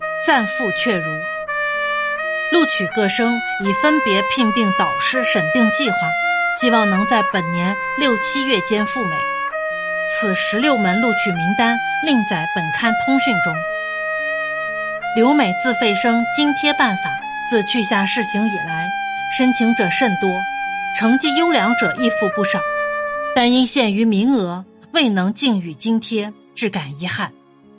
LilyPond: \new Staff \with { instrumentName = "trumpet" } { \time 4/4 \tempo 4 = 82 dis''2 d''4 dis''4 | fis''4 c''4 cis''4 dis''4 | f''4 dis''8 cis''8 c''2 | cis''4 dis''4. f''4 g''8~ |
g''8 gis''4 f''4 dis''4.~ | dis''8 f''2 g''4 gis''8~ | gis''4. g''2~ g''8~ | g''4 f''4 dis''8 d''4. | }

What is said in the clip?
暂复确如。录取各生已分别聘定导师审定计划，希望能在本年六七月间赴美。此十六门录取名单另在本刊通讯中。留美自费生津贴办法自去下试行以来，申请者甚多。成绩优良者亦负不少，但因限于名额，未能尽予津贴，致感遗憾。